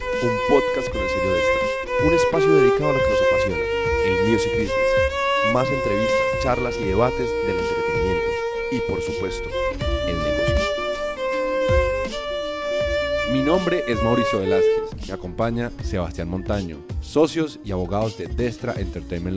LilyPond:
\new Staff \with { instrumentName = "violin" } { \time 4/4 \tempo 4 = 129 b'2 c''2 | b'4 g'4 c''4. ais'8~ | ais'2 c''4 cis''4 | c''2 ais'2~ |
ais'1~ | ais'8 c''8 d''2. | c''2 d''2~ | d''2 cis''4 a'4 | }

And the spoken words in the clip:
un podcast con el sello de Extra, un espacio dedicado a lo que nos apasiona, el music business. Más entrevistas, charlas y debates del entretenimiento y por supuesto, el negocio. Mi nombre es Mauricio Velázquez, me acompaña Sebastián Montaño, socios y abogados de Destra Entertainment